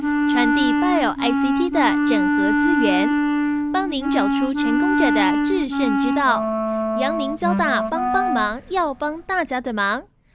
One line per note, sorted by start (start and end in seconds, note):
0.00 1.13 D4
1.13 1.70 C#4
1.70 3.96 D4
3.96 4.52 C#4
4.52 5.65 D4
5.67 6.23 C#4
6.23 7.37 A3
7.39 7.61 G3
7.61 7.90 A3
7.92 8.48 B3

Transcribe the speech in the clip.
传递 Bio ICT 的整合资源，帮您找出成功者的制胜之道。阳明交大帮帮忙，要帮大家的忙。